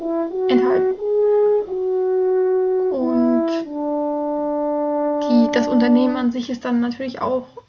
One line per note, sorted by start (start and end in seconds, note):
0.00 0.30 E4
0.30 0.96 F#4
0.98 1.65 G#4
1.67 2.98 F#4
2.98 3.64 E4
3.64 6.31 D4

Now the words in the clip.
enthalten. Und die, das Unternehmen an sich ist dann natürlich auch